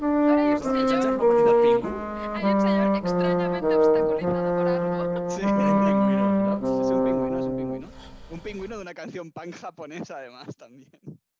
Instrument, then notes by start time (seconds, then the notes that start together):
bassoon
0.00 D4
0.62 C4
1.19 A#3
1.82 G#3
2.41 G3
3.02 F3
3.61 D#3
4.19 F3
5.41 G3
6.59 C3